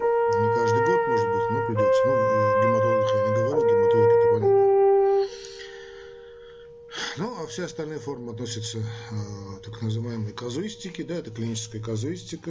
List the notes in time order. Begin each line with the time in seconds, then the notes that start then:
0.00 A#4
1.75 C5
3.53 A#4
4.41 G4
5.28 A#4